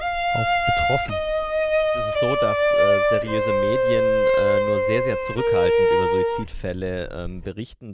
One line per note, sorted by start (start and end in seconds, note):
0.00 1.07 F5
1.09 2.15 D#5
2.15 3.22 D5
3.26 5.35 C5
5.35 6.42 A#4